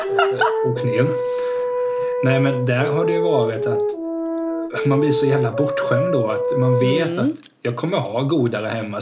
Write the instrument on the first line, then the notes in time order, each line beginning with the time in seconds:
horn
0.00 G4
0.36 A4
0.75 B4
2.76 A4
3.55 G#4
3.93 E4
4.73 A4
5.50 C#5
6.28 B4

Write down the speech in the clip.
åkt ner. Nej men där har det ju varit att man blir så jävla bortskämd då att man vet att jag kommer ha godare hemma